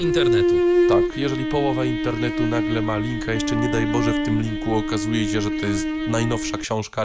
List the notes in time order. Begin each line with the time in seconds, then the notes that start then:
0.00 F4
1.09 D#4
3.32 D4
4.44 D#4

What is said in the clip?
internetu. Tak, jeżeli połowa internetu nagle ma linka, jeszcze nie daj Boże w tym linku okazuje się, że to jest najnowsza książka